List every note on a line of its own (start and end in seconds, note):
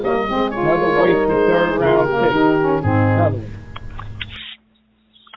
0.00 0.27 G3
0.00 0.26 A#3
0.00 0.27 A#4
0.00 0.50 D#5
0.27 1.04 G#3
0.27 0.52 C4
0.27 0.77 G#4
0.50 1.03 F4
0.50 1.27 C#5
0.77 1.53 A#4
1.03 1.29 G3
1.03 1.80 D#4
1.28 1.79 G#3
1.28 1.79 C5
1.53 2.04 G#4
1.79 2.30 C#3
1.79 2.07 F4
1.79 2.82 A#4
2.04 2.32 A#3
2.04 2.17 G4
2.19 2.31 F4
2.30 2.81 D#3
2.30 2.57 D#4
2.30 2.82 G4
2.59 2.83 C#4
2.82 3.34 G#2
2.82 3.35 C4
2.82 3.36 D#4
2.82 3.33 G#4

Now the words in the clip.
go. Another Oh. wasted third round pick. Another one.